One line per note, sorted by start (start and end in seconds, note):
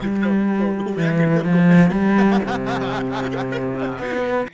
0.01 0.96 G3
0.96 1.44 E3
1.44 1.91 F3
1.91 2.39 G3
2.44 3.98 C3
3.98 4.46 B3